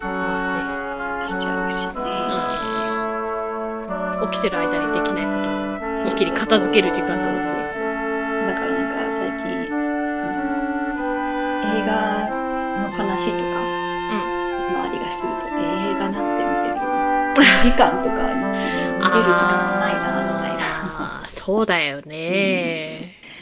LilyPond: <<
  \new Staff \with { instrumentName = "flute" } { \time 4/4 \tempo 4 = 93 a'4 gis'4 a'4 b'4 | cis''2 d''2 | e''2 fis''2 | e''2. fis''4~ |
fis''4 g''2. | a''2~ a''8 g''8 a''4~ | a''4 f''4 g''4 e''4~ | e''4 d''2 e''4 | }
  \new Staff \with { instrumentName = "oboe" } { \time 4/4 fis'4. f'8 fis'4 e'4~ | e'2 d'8 e'8 fis'4 | b'4 a'2.~ | a'1~ |
a'4 b'2 c''4~ | c''1 | e''4 a'4 g'2 | a'2 g'2 | }
  \new Staff \with { instrumentName = "clarinet" } { \time 4/4 cis'2. b4 | a2. d'4~ | d'4 cis'4 d'2 | cis'2. d'4~ |
d'2. e'4 | f'1 | e'4 f'4 d'4 c'4~ | c'2 b4 g4 | }
  \new Staff \with { instrumentName = "bassoon" } { \time 4/4 fis4 cis4 fis4 gis4 | a2 fis4 b8 a8 | g4 a4 d8 e8 fis8 d8 | a2. d'4 |
cis'4 b4 g4 c'4 | f2 f'4. e'8 | d'8 cis'8 d'4 b4 c'8 b8 | a8 g8 f4 g4 c4 | }
>>